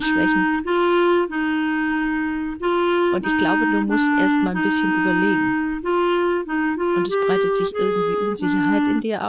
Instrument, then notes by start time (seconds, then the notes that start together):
clarinet
0.00 D#4
0.64 F4
1.28 D#4
2.60 F4
3.21 D#4
3.87 D4
4.52 D#4
5.82 F4
6.45 D#4
6.76 F4
7.08 G4
7.71 G#4
8.38 D4